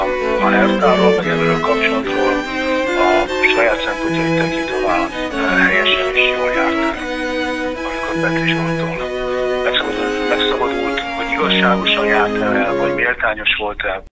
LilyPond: <<
  \new Staff \with { instrumentName = "violin" } { \time 4/4 \tempo 4 = 147 b'4. c''8 d''4 e''4~ | e''4 g''2 f''4 | a''4 gis''2.~ | gis''4 fis''4 e''4 dis''4 |
e''4 fis''2 gis''4~ | gis''2 dis''2 | fis''2 f''2 | dis''2. cis''4 | }
  \new Staff \with { instrumentName = "violin" } { \time 4/4 fis'4 e'4 a'4 gis'4 | a'4 g'4 c''4. b'8 | c''8 b'2.~ b'8 | e''8 dis''8 cis''2 b'4~ |
b'8 ais'8 b'2.~ | b'1 | gis'2. ais'4~ | ais'4 gis'4. fis'8 f'4 | }
  \new Staff \with { instrumentName = "viola" } { \time 4/4 d'8 cis'8 b4 a4 b4 | c'4 d'4 dis'4 f'4 | fis'4 e'2~ e'8 fis'8 | e'8 dis'8 cis'4 fis'2 |
e'4 dis'2 e'4~ | e'2 fis'2 | dis'2 cis'2~ | cis'2 c'4 gis4 | }
  \new Staff \with { instrumentName = "cello" } { \time 4/4 b8 a8 g4 fis4 e4 | a4 b4 c'4 d'4 | dis'4 e'4 e4 e'8 dis'8 | cis'8 b8 a8 fis8 gis8 ais8 b4 |
cis'4 b2 e'4 | e2 b2 | c'2 cis'4 ais4 | fis4 gis4 gis,4 cis4 | }
>>